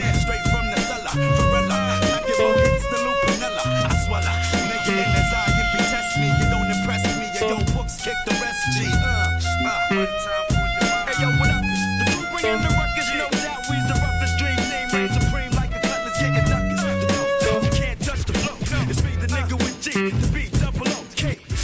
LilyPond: \new Staff \with { instrumentName = "violin" } { \time 4/4 \tempo 4 = 107 f''2 cis''4 dis''4 | c''4 cis''4 dis''4 f''4~ | f''1~ | f''2~ f''16 fis''8 gis''4 fis''16~ |
fis''8. f''4 dis''4 f''4 fis''16~ | fis''8. gis''4 f''2 fis''16~ | fis''1 | e''2 cis''2 | }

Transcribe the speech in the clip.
straight from the cellar. Varela, pack it more hits the Lupinella. I swallow. Nigga in his eye, if he test me, you don't impress me. Yo, yo, books kick the rest, G. Uh, uh. One time for your mind. Hey, yo, what up? Is the crew bringing the ruckus? No doubt, we's the roughest dream team. Reign supreme like a cutlass getting duckers. The dope, The B, double O, K,